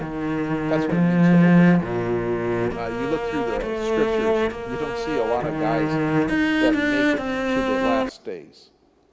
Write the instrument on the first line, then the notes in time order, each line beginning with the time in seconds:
cello
0.00 D#3
0.91 F3
1.82 A#2
2.71 A#3
3.61 A3
4.51 A#3
5.41 D#3
6.28 D#4
6.73 D4
7.17 C4